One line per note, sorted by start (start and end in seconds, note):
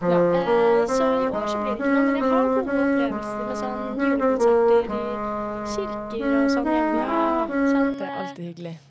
0.01 0.45 F3
0.45 0.87 A#3
0.87 1.31 C4
1.32 1.76 G#3
1.78 2.19 C#4
2.19 2.63 C4
2.65 3.09 C#4
3.09 3.96 G#3
3.96 4.18 C#4
4.18 4.38 C4
4.38 4.82 A#3
4.88 6.18 G#3
6.18 6.62 C#4
6.63 7.07 D#4
7.07 7.47 E4
7.47 7.92 C#4